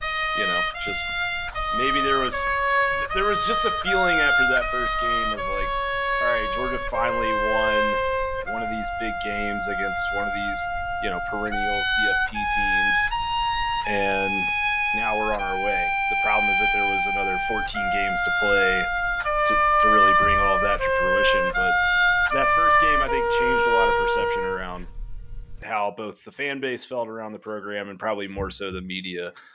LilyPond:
\new Staff \with { instrumentName = "oboe" } { \time 4/4 \tempo 4 = 78 dis''4 f''4 dis''4 cis''4 | dis''4 f''4 dis''4 cis''4~ | cis''4 c''2 f''4~ | f''2. fis''4 |
gis''4 ais''4 gis''2 | g''2. f''4~ | f''4 d''2 c''4 | f''4 d''4 ais'2 | }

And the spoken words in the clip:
you know, just maybe there was there was just a feeling after that first game of like, all right, Georgia finally won one of these big games against one of these you know perennial CFP teams, and now we're on our way. The problem is that there was another 14 games to play to, to really bring all of that to fruition. But that first game, I think, changed a lot of perception around how both the fan base felt around the program and probably more so the media.